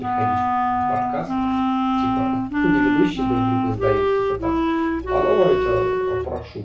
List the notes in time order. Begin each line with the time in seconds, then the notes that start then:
0.00 B3
1.26 C4
2.50 D4
3.13 C4
3.78 G4
4.39 E4
5.03 F#4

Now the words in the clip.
приходить в подкаст. Типа, не ведущие друг другу задают, типа там, а давайте опрошу